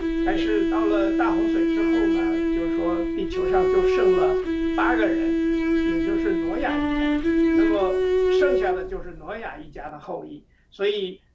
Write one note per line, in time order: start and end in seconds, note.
0.00 3.32 E4
3.32 4.43 F#4
4.44 6.66 E4
6.66 7.22 D4
7.23 7.77 E4
7.77 8.88 F#4